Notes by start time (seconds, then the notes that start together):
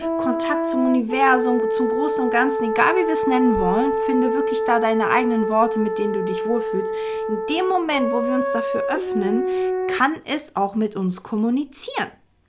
0.00 E4
1.08 A4
7.89 C#5
8.94 F#4